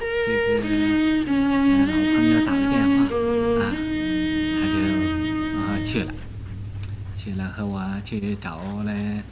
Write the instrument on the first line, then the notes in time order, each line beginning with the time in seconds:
viola
0.00 A#4
0.63 D#4
1.26 C#4
1.87 D#4
2.47 C#4
3.10 A#3
3.71 D#4